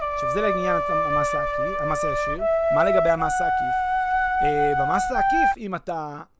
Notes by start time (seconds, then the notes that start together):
0.00 D5
2.38 E5
3.17 F#5
5.13 G5